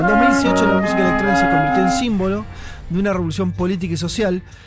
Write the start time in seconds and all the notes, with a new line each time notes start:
0.00 C#4 F4 F5
0.42 F#3 A#4 D#5
0.81 G#3 C4 G#4
1.21 C#3 C#4 F5
1.64 C4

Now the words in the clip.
En 2018 la música electrónica se convirtió en símbolo de una revolución política y social.